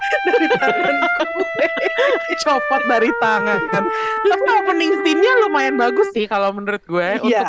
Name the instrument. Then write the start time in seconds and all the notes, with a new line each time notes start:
trumpet
0.00 G5
0.60 F5
1.23 E5
2.44 D5
3.07 A#4
3.67 A4
4.32 G4